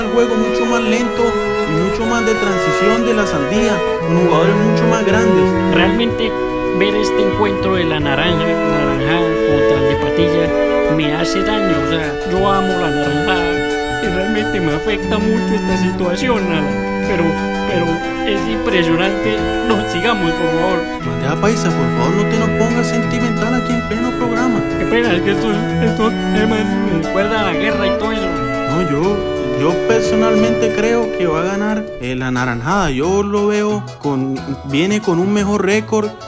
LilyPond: <<
  \new Staff \with { instrumentName = "violin" } { \time 4/4 \tempo 4 = 60 dis''4 e''4 fis''8 e''8 dis''4 | cis''2 b'2 | e''4 cis''4 d''4 e''4 | fis''2. a''4 |
g''2. fis''4~ | fis''4 e''2.~ | e''4 fis''2 e''8 d''8 | e''4 d''2. | }
  \new Staff \with { instrumentName = "violin" } { \time 4/4 b'2 cis''4. b'8~ | b'4 ais'4 fis'2 | b'4 a'4. gis'8 a'4~ | a'1 |
b'2 c''2 | b'4 gis'2. | a'1~ | a'1 | }
  \new Staff \with { instrumentName = "viola" } { \time 4/4 fis'4 gis'4 fis'4. gis'16 a'16 | gis'4 fis'8 e'8 dis'2 | e'2 d'4 e'4 | d'1~ |
d'2 e'2 | dis'4 b2. | e'2 d'4. cis'16 b16 | cis'4 fis'2. | }
  \new Staff \with { instrumentName = "cello" } { \time 4/4 b4 gis4 ais4 b4 | e4 fis4 b,2 | gis4 a4 b4 cis'4 | d'2. fis4 |
g2 c'8 b8 a4 | b4 e2. | cis4 d8 e8 fis8 g8 a4~ | a4 d2. | }
>>